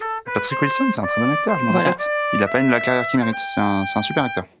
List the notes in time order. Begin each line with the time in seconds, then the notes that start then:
0.00 A4
0.26 B4
0.50 C5
1.02 D5
1.48 C5
1.98 D5
2.46 E5
3.21 C5
3.32 G5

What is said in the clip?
Patrick Wilson, c'est un très bon acteur, je me Voilà. répète. Il a pas une, la carrière qu'il mérite. C'est un, un super acteur.